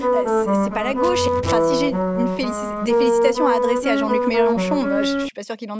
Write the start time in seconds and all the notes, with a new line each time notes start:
0.00 B3
0.24 A3
0.45 G3
0.69 G#3
0.94 B3
1.44 E3
1.91 F#3
2.41 G#3
2.88 A#3
3.33 B3
3.82 C#4
4.06 B3
4.32 A#3
4.55 F#3
4.79 C#4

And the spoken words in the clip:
c'est pas la gauche. Enfin, si j'ai des félicitations à adresser à Jean-Luc Mélenchon, bah, je, ne suis pas sûre qu'il en